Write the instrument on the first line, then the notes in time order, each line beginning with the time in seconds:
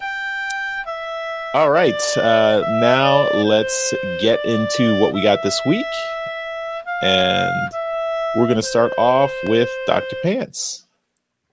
clarinet
0.00 G5
0.85 E5
1.71 D5
2.59 E5
3.01 D5
3.44 C5
4.30 D5
5.12 E5
6.84 F5
7.71 E5
8.62 C5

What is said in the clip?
All right, uh, now let's get into what we got this week, and we're going to start off with Doctor Pants.